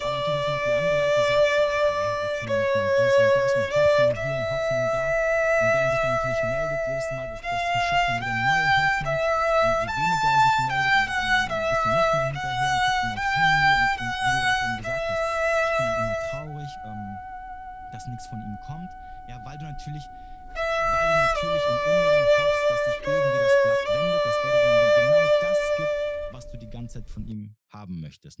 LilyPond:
\new Staff \with { instrumentName = "violin" } { \time 4/4 \tempo 4 = 73 d''2. cis''4~ | cis''8 d''8 e''2.~ | e''4 f''4 g''4 e''4 | a''4 g''8 fis''8 e''4 fis''4 |
g''4 fis''4 e''2 | fis''1~ | fis''4 e''4 d''2 | cis''4 d''2. | }